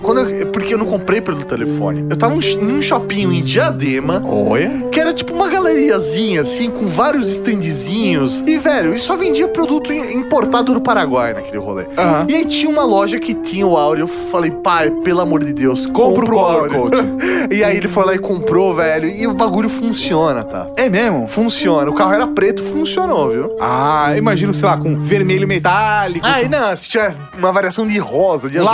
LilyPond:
\new Staff \with { instrumentName = "tuba" } { \time 4/4 \tempo 4 = 75 g4 fis4 d4 g4 | c4 c'4 b4 a4 | b4 g4 c'4 b8 a8 | b4 c'4 cis'4 d'4 |
e'4 f'4. e'8 d'8 c'8 | ais4 c'4 f8 g8 a8 ais8 | c'4 cis'2 d'4 | g4 a4 d2 | }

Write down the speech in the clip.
Quando eu- porque eu não comprei pelo telefone. Eu tava num- em um shopping em Diadema. Olha. Que era tipo uma galeriazinha, assim, com vários standzinhos. E, velho, e só vendia produto im- importado do Paraguai naquele rolê. Aham. E aí tinha uma loja que tinha o Auri. Eu falei, pai, pelo amor de Deus, Compra o. Coat. e aí ele foi lá e comprou, velho. E o bagulho funciona, tá? É mesmo? Funciona. O carro era preto, funcionou, viu? Ah, imagino, sei lá, com vermelho metálico. Aí com não, se tiver uma variação de rosa, de azul.